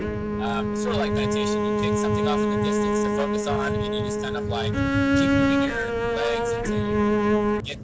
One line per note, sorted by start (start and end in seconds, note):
0.00 4.73 G#3
4.73 5.68 C#4
5.68 6.64 A#3
6.66 7.60 G#3